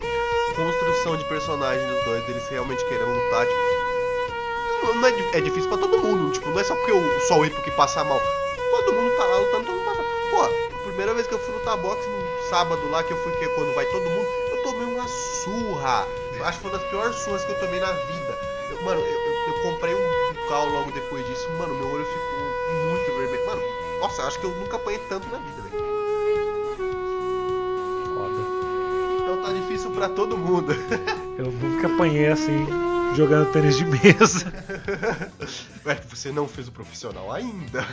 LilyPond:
\new Staff \with { instrumentName = "violin" } { \time 4/4 \tempo 4 = 56 ais'8 b'8 cis''4. b'4. | ais'4 fis'4 b'4 cis''4 | b'4 ais'4 b'2~ | b'2.~ b'8 cis''8~ |
cis''4. ais'4 b'8 ais'8 b'8~ | b'2.~ b'8 ais'8 | gis'4 fis'2.~ | fis'4. e'8 dis'8 f'8 g'4 | }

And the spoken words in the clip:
construção de personagem dos dois, deles realmente querendo lutar, tipo. Não, é, é difícil pra todo mundo, tipo, não é só porque o, só o que passa mal. Todo mundo tá lá lutando, todo mundo passa. Pô, a primeira vez que eu fui lutar boxe no sábado lá, que eu fui que é quando vai todo mundo, eu tomei uma surra. Acho que foi uma das piores surras que eu tomei na vida. Eu- mano, eu, eu, eu comprei um bucal logo depois disso, mano, meu olho ficou muito vermelho. Mano, nossa, acho que eu nunca apanhei tanto na vida, velho. Foda. Então tá difícil pra todo mundo. Eu nunca apanhei assim, jogando tênis de mesa. Ué, você não fez o profissional ainda.